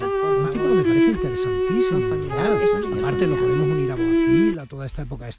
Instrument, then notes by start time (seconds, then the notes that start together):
viola
0.00 G4
0.56 F#4
0.84 E4
1.14 F#4
2.29 G#4
2.82 F#4
3.96 E4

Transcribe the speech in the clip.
de estos? Por un favor. tipo que me parece interesantísimo. No, formidable, es un señor Aparte lo podemos unir a Boatila, toda esta época es